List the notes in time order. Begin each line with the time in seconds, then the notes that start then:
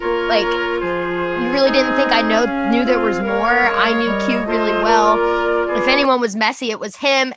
0.00 A#3 F4 A#4 C#5
0.79 F3 G#4 C5
1.61 C4 D#4 D#5
2.42 C#4 F5
2.83 C4 F4
3.20 A#4
3.26 A#3 C#5
3.62 G#3
4.05 G3 D#5
4.45 A3 F4 C5
4.85 A#3 A#4 D5
5.67 B3 G#4